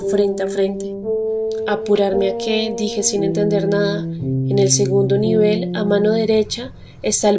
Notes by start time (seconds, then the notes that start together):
0.00 G3
1.02 A3
2.11 A#3
3.14 E3
4.20 C3
5.22 F3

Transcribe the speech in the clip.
frente a frente. ¿Apurarme a qué? dije sin entender nada. En el segundo nivel, a mano derecha, está el